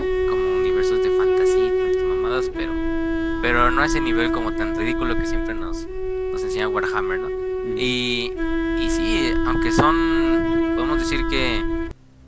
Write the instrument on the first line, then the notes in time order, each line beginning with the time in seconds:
viola
0.00 F#4
2.54 E4
5.86 F#4
8.35 E4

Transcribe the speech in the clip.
como universos de fantasía, cuantas mamadas, pero pero no a ese nivel como tan ridículo que siempre nos, nos enseña Warhammer, ¿no? y, y sí, aunque son, podemos decir que